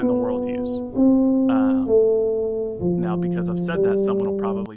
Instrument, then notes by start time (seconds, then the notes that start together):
tuba
0.00 B3
0.95 C4
1.86 A3
2.80 F3
3.73 G3